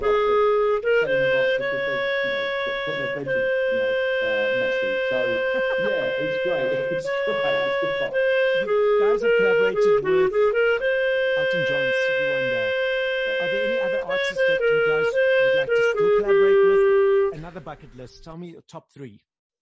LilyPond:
\new Staff \with { instrumentName = "clarinet" } { \time 4/4 \tempo 4 = 111 gis'4. ais'8 c''4 cis''4~ | cis''2 c''2~ | c''1~ | c''4 cis''2 c''4 |
gis'4 ais'4 gis'8 fis'8 gis'8 ais'8 | c''1~ | c''2 cis''8 c''8 ais'4 | c''4 ais'8 gis'8 g'2 | }